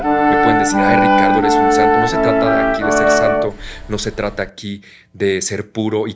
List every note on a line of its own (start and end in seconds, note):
0.00 0.70 D3
0.00 2.08 D4
0.00 0.72 A4
0.00 0.69 F#5
0.70 1.39 G3
0.70 1.40 G5
0.76 1.41 B4
1.40 2.08 A3
1.40 2.44 A4
1.40 2.09 F#5
2.08 2.77 A2
2.08 2.77 C#4
2.08 2.80 E5
2.44 2.78 G4
2.79 3.48 D3
2.79 3.48 A3
2.79 3.49 F#4
2.79 3.49 D5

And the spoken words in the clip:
Me pueden decir, ay Ricardo, eres un santo. No se trata aquí de ser santo, no se trata aquí de ser puro y